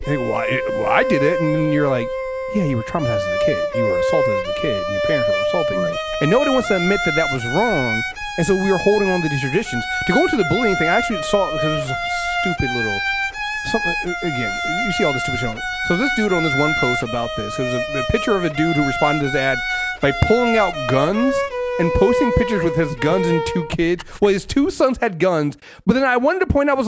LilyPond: \new Staff \with { instrumentName = "violin" } { \time 4/4 \tempo 4 = 81 c''1 | d''4 c''4 d''2 | dis''4 f''4 fis''4 gis''4~ | gis''4 fis''4 f''4 dis''4 |
f''4 g''4 gis''4 f''4~ | f''4 fis''4 f''4 dis''4~ | dis''4 f''4 fis''4 f''4 | dis''8 cis''8 b'2 ais'4 | }